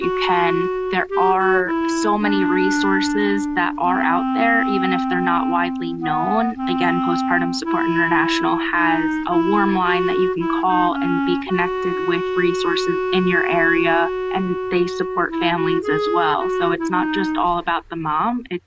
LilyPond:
\new Staff \with { instrumentName = "clarinet" } { \time 4/4 \tempo 4 = 110 fis'2 g'8 fis'8 e'4 | d'2. c'4~ | c'2. b4 | c'2 e'2 |
dis'4 e'4 fis'4 e'8 dis'8 | cis'4 fis'2.~ | fis'1 | e'8 fis'8 gis'4 fis'8. e'16 dis'4 | }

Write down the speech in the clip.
you can. There are so many resources that are out there, even if they're not widely known. Again, Postpartum Support International has a warm line that you can call and be connected with resources in your area and they support families as well. So it's not just all about the mom. It,